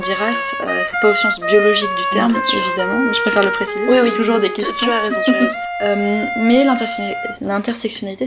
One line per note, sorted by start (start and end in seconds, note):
0.00 0.66 C#5
0.66 0.89 D#5
0.92 1.38 F5
1.41 1.81 D#5
1.81 2.27 C#5
2.32 2.78 C5
2.78 3.66 A#4
3.66 4.59 G#4
4.62 5.09 C#5
5.10 5.52 D#5
5.52 7.37 F5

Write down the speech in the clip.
dit race, euh, c'est pas au sens biologique du terme, évidemment, mais je préfère le préciser. Oui, oui. toujours des questions. Tu as raison, tu as raison. Euh, mais l'interse- l'intersectionnalité,